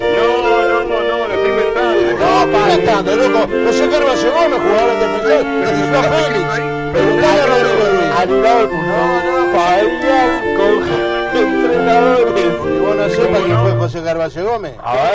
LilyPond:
<<
  \new Staff \with { instrumentName = "clarinet" } { \time 4/4 \tempo 4 = 138 d''4 f''4 d''4 dis''4 | d''4 c''2 ais'4 | c''4 d''4. e''4.~ | e''8 f''2.~ f''8 |
a''4 g''4 f''4 e''4 | a''4. g''8 a''2~ | a''4 g''2 f''4 | d''4 c''2 d''4 | }
  \new Staff \with { instrumentName = "violin" } { \time 4/4 ais'4 c''4 ais'2~ | ais'2 a'4 g'4 | f'4. e'8 f'4 ais'4 | a'1 |
d''2. c''4~ | c''2. e''4 | a'4 d''4 c''8 g'8 a'4 | f'4 g'4 f'2 | }
  \new Staff \with { instrumentName = "viola" } { \time 4/4 f'2. g'4 | f'4 g'4 f'8 dis'8 d'4 | c'4 d'2. | cis'4 d'2. |
f'4 g'4 ais'4 g'4 | f'2. e'4 | f'2 e'4 c'4 | ais2 a4 f4 | }
  \new Staff \with { instrumentName = "tuba" } { \time 4/4 ais4 a4 ais4 g8 a8 | ais4 dis4 f4 g4 | a4 ais4. a8 g4 | a4 d2. |
d'4 ais4 g4 c'4 | f4 f'4. e'8 d'8 cis'8 | d'8 c'8 ais4 c'4 f4 | ais4 dis4 f4 ais,4 | }
>>